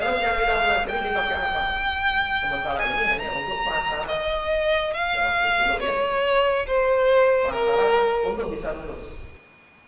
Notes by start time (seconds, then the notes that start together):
0.00 F5
0.88 G5
2.79 G#5
3.18 A#5
4.08 D#5
4.93 F5
5.80 C#5
6.67 C5
7.51 A#4